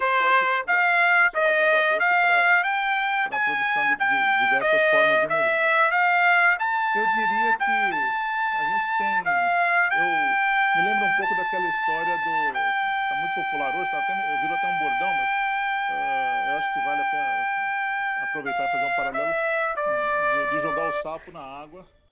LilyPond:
\new Staff \with { instrumentName = "trumpet" } { \time 4/4 \tempo 4 = 91 c''4 f''4 dis''4 f''4 | g''4 gis''4 g''4 dis''4 | e''4 f''4 a''4. g''8 | a''2 f''4 g''4~ |
g''4 a''2 g''4~ | g''1~ | g''1 | f''4 e''4 d''2 | }